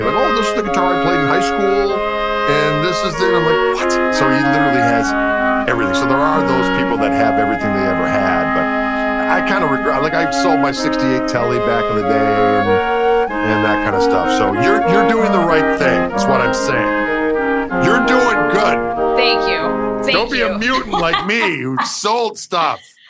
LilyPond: <<
  \new Staff \with { instrumentName = "flute" } { \time 4/4 \tempo 4 = 95 dis''4 f''2 dis''4~ | dis''4 cis''4 dis''4 f''4 | dis''4 cis''2 f''4 | dis''1 |
f''4 dis''2 f''4 | fis''4 gis''4 fis''4 f''4 | dis''4. cis''8 c''4 ais'4 | gis'2 g'4 gis'4 | }
  \new Staff \with { instrumentName = "oboe" } { \time 4/4 c''4 cis''2 c''4~ | c''4 ais'4 gis'2 | fis'4 f'4 ais'4 gis'4~ | gis'1~ |
gis'2 c''4 cis''4~ | cis''4 c''4 ais'4 gis'8 cis''8 | ais'8 g'8 gis'8 ais'4 gis'4 g'8 | f'2 dis'2 | }
  \new Staff \with { instrumentName = "clarinet" } { \time 4/4 gis'1~ | gis'4 f'8 fis'8 f'8 dis'4 cis'8~ | cis'8 c'8 cis'2. | c'1 |
cis'4 dis'4 gis'2 | ais'4 dis'4 cis'8 dis'8 f'8 cis'8 | ais8 cis'8 c'8 ais8 c'16 cis'16 dis'4 cis'8 | c'4 ais2 gis4 | }
  \new Staff \with { instrumentName = "bassoon" } { \time 4/4 gis4 cis'2 gis4~ | gis4 ais4 c'4 cis'4 | gis4 cis4 fis4 cis4 | gis1 |
cis'4 c'4 gis4 cis'8 c'8 | ais4 gis4 ais8 c'8 cis'8 ais8 | g8 dis8 f8 g8 gis4 dis4 | f8 dis8 d8 ais,8 dis4 c4 | }
>>